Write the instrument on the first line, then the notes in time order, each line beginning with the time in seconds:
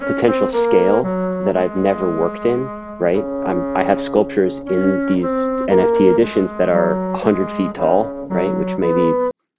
bassoon
0.00 C#4
0.27 C4
0.52 A#3
1.02 F#3
1.53 G#3
3.12 C#3
4.64 C#4
5.21 C4
5.68 A#3
6.20 G#3
6.71 F#3
7.22 G#3
7.75 C#3
8.29 F#3
8.80 B3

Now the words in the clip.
potential scale that I've never worked in. Right, I'm I have sculptures in these NFT editions that are 100 feet tall. Right, which may be